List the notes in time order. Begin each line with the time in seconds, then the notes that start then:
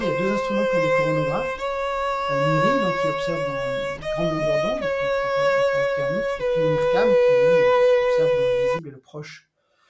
0.00 C5
1.58 C#5
4.02 D#5
4.81 C#5
6.39 B4